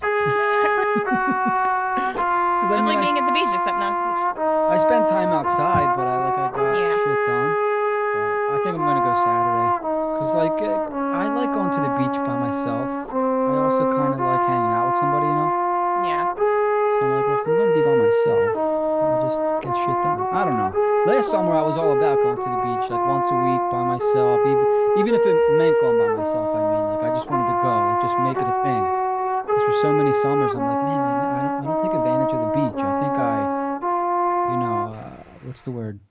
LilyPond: \new Staff \with { instrumentName = "trombone" } { \time 4/4 \tempo 4 = 55 gis'4 fis'4 f'2 | dis'4 f'8 fis'8 gis'2 | f'4 dis'4 cis'2 | c'4 f'2 gis'4 |
ais'4 dis'4 f'8 fis'8 gis'8 dis'8 | gis'8 fis'8 f'4 gis'4 ais'4 | dis'4 f'4 fis'4 gis'4 | cis'4 dis'4 cis'4 f'4 | }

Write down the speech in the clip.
Exactly. Because Just I mean, like I, being at the beach, except not at the beach. I spend time outside, but I like I got Yeah. shit done. But I think I'm gonna go Saturday. Cause like uh, I like going to the beach by myself. I also kind of like hanging out with somebody, you know. Yeah. So I'm like, well, if I'm gonna be by myself, I'll just get shit done. I don't know. Last summer I was all about going to the beach like once a week by myself, even even if it meant going by myself. I mean, like I just wanted to go, like just make it a thing. Because for so many summers I'm like, man, I, I don't I don't take advantage of the beach. I think I, you know, uh, what's the word?